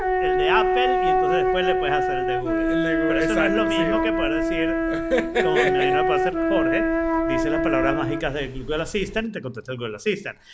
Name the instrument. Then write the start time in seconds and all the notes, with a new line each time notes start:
flute
0.00 F#4
2.43 E4
5.33 F#4
6.32 E4